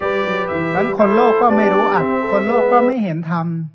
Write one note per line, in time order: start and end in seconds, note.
0.00 0.25 G3
0.00 0.96 G4
0.00 0.99 B4
0.00 0.47 D5
0.25 0.50 F#3
0.47 0.75 E3
0.47 0.97 E5
0.75 0.99 G3
0.98 1.48 A3
0.98 1.47 E4
0.98 1.47 A4
0.98 1.47 C5
1.47 1.97 B3
1.47 1.96 D4
1.47 2.20 G4
1.47 1.96 D5
1.96 2.45 C4
1.96 2.46 C4
1.96 2.93 E5
2.20 2.45 A4
2.45 2.93 G#3
2.45 2.93 B3
2.45 2.93 B4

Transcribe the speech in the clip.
เพราะคนโลกก็ไม่รู้อัด คนโลกก็ไม่เห็นธรรม